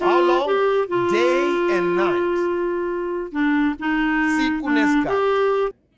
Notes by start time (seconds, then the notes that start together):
0.00 F4
0.44 G4
0.88 F4
3.32 D4
3.79 D#4
4.63 D4
5.06 G4